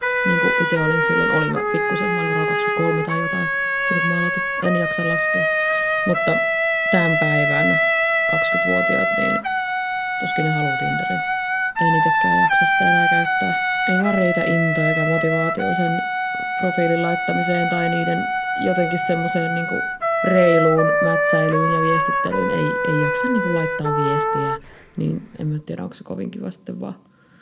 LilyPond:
\new Staff \with { instrumentName = "trumpet" } { \time 4/4 \tempo 4 = 78 b'4 ais'4 gis'2 | cis''2 dis''2 | e''1~ | e''16 fis''2. a''8.~ |
a''16 g''4 fis''4 e''4.~ e''16~ | e''16 fis''2.~ fis''8.~ | fis''2 e''4 d''4 | cis''4 b'2 a'4 | }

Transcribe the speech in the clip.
niin kuin itse olin silloin, olin mä pikkusen, mä olin varmaan 23 tai jotain silloin kun mä aloitin, en jaksa laskea. Mutta tämän päivän 20-vuotiaat, niin tuskin ne haluaa Tinderiä. En itsekään jaksa sitä enää käyttää. Ei vaan riitä into eikä motivaatio sen profiilin laittamiseen tai niiden jotenkin semmoiseen niin reiluun mätsäilyyn ja viestittelyyn. Ei, ei jaksa niin kuin laittaa viestiä, niin en mä tiedä, onko se kovin kiva sitten vaan